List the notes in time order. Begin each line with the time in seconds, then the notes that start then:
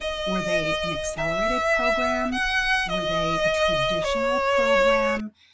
0.01 D#5
1.17 E5
2.31 F#5
2.88 D#5
4.04 C#5